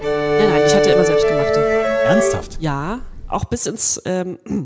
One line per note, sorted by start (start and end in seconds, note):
0.00 1.21 D3
0.00 2.10 A4
0.00 1.82 D5
0.00 1.21 F#5
1.21 2.42 A3
1.21 2.41 E5
1.82 2.42 C#5
2.10 2.40 G4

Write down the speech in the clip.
Nein, nein, ich hatte immer selbstgemachte. Ernsthaft? Ja, auch bis ins ähm,